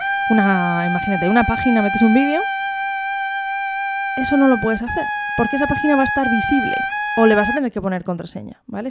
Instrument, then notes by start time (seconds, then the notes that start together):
trumpet
0.00 G5
4.86 G#5
6.22 G5
6.90 G#5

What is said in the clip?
una, imagínate, una página, metes un vídeo, eso no lo puedes hacer, porque esa página va a estar visible o le vas a tener que poner contraseña, ¿vale?